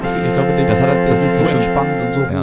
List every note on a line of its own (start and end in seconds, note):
0.00 2.30 F3
0.00 2.30 C4
0.00 2.30 A4
0.00 2.30 F5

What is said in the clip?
Ich, ich glaube, dem, Das hat er, das ist ist so schon, entspannt und so Ja.